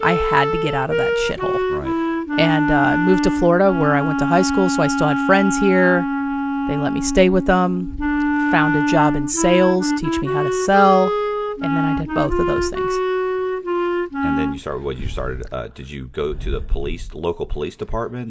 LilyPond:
\new Staff \with { instrumentName = "clarinet" } { \time 4/4 \tempo 4 = 132 a'2 ais'4 fis'4 | e'4 d'2. | cis'1~ | cis'1~ |
cis'4. d'2~ d'8~ | d'8 e'4 d'8 e'8 fis'4 gis'8~ | gis'4. cis'4 dis'8 f'4 | fis'2 f'4 cis'4 | }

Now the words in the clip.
I had to get out of that shithole. Right. and uh, I moved to Florida where I went to high school, so I still had friends here. They let me stay with them. Found a job in sales, teach me how to sell, and then I did both of those things. And then you started. What you started? Uh, did you go to the police, local police department?